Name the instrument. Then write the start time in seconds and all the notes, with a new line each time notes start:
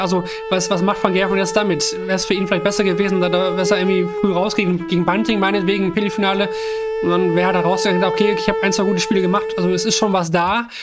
violin
0.00 A4
2.33 G#4
4.78 E4
5.97 A4